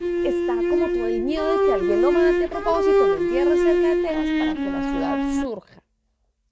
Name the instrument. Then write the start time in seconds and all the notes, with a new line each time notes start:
viola
0.01 F4
1.36 G4
1.80 F4
2.52 G4
2.62 G#4
2.73 G4
3.17 F4
4.10 D#4
4.55 C#4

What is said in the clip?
está como todo el miedo de que alguien lo mate a propósito, lo entierre cerca de Tebas para que la ciudad surja.